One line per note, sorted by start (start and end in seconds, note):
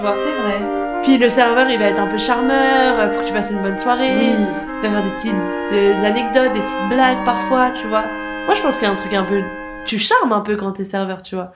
0.00 0.58 C4
0.00 0.30 G4
0.00 0.60 C5
0.00 0.59 D#5
0.30 0.57 G#4
0.57 1.17 D4
0.57 0.87 G4
0.57 4.67 A#4
0.57 1.17 F5
0.90 1.18 F4
1.17 1.76 D#4
1.17 2.33 D#4
1.17 2.34 G5
1.77 2.35 D#3
2.33 3.51 A#3
2.33 3.49 D4
2.33 3.50 F5
3.49 5.22 D#4
3.49 4.09 D#4
3.49 4.65 G5
4.10 4.65 D4
4.65 5.23 C4
4.65 5.25 C5
4.65 5.81 G#5
5.22 5.82 D4
5.22 5.80 F4
5.22 6.42 A#4
5.83 6.41 D#4
5.83 9.90 D#4
5.83 6.41 G5
6.42 7.02 C4
6.42 7.02 C5
6.42 6.98 G#5
6.98 7.59 G3
6.98 7.61 C#5
6.98 7.56 A#5
7.59 9.90 G#3
7.59 9.90 C5
7.59 9.90 G#5